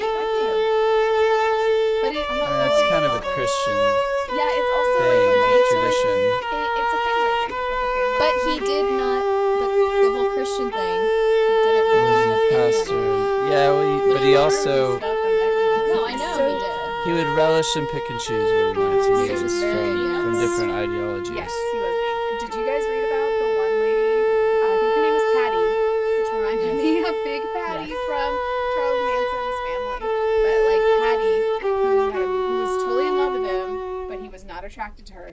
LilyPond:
\new Staff \with { instrumentName = "violin" } { \time 4/4 \tempo 4 = 56 a'2 d''4 cis''4 | b'2 ais'4 b'4 | g'2 a'2 | g'2 a'4 ais'4~ |
ais'4 a'8 g'8 f'2 | ais'4 a'2.~ | a'2 b'2 | a'4. g'8 fis'2 | }